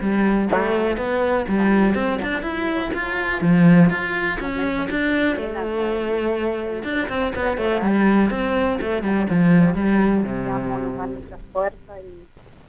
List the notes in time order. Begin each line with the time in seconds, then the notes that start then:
0.00 G3
0.52 A3
0.96 B3
1.48 G3
1.94 C4
2.22 D4
2.42 E4
2.93 F4
3.41 F3
3.89 F4
4.39 C#4
4.90 D4
5.36 A3
6.83 D4
7.08 C4
7.35 B3
7.57 A3
7.81 G3
8.30 C4
8.80 A3
9.02 G3
9.29 F3
9.74 G3
10.23 C3